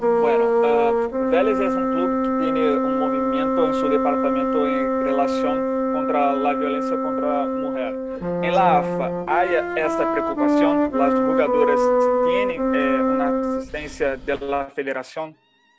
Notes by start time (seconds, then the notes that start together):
0.00 A#3
1.11 C4
8.20 F3
9.25 F4
9.81 E4
10.35 D4
10.91 C4
11.44 B3
12.56 C4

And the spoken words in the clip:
Bueno, uh, Vélez es un club que tiene un movimiento en su departamento en relación contra la violencia contra mujer. En la AFA hay esa preocupación, las jugadoras tienen eh, una asistencia de la federación.